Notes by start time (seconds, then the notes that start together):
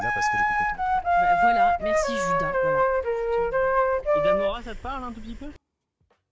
0.00 G#5
0.76 F#5
1.03 F5
1.79 D#5
2.03 C#5
2.52 C5
3.03 A#4
3.51 C5
4.05 D5